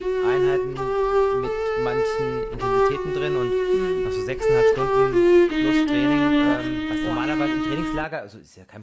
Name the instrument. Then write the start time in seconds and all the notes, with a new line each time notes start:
viola
0.00 F#4
0.76 G4
1.43 A4
2.60 G4
2.92 F#4
4.40 A4
4.78 G4
5.12 F4
5.50 D#4
5.86 D4
6.58 D#4